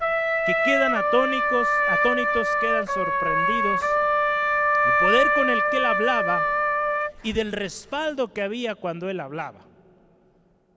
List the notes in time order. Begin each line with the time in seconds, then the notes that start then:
0.00 E5
0.95 D5
2.87 C#5
3.81 D5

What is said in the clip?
que quedan atónicos, atónitos, quedan sorprendidos. El poder con el que él hablaba y del respaldo que había cuando él hablaba.